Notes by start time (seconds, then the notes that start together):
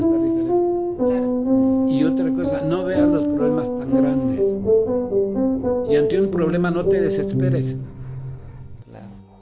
0.00 E4
0.48 F4
0.98 B3
1.45 C4
2.43 C#4
2.94 D4
3.38 B3
3.90 C4
4.37 G3
4.65 A3
4.86 B3
5.10 G3
5.35 C4
5.63 B3
5.86 A3
6.10 G3
6.31 F3
6.84 G3
7.32 C3